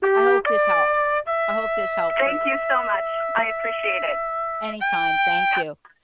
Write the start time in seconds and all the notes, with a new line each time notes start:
0.02 G4
0.45 D5
1.25 E5
4.79 G5